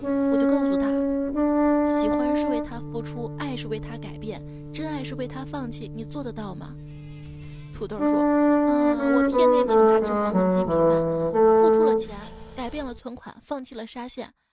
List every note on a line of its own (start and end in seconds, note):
0.00 1.32 C#4
1.32 2.64 D4
2.64 7.97 D3
7.97 8.96 D4
8.96 9.30 C#4
9.31 9.64 B3
9.66 10.00 A3
10.00 10.32 G#3
10.32 10.65 F#3
10.65 11.32 E3
11.32 11.98 A3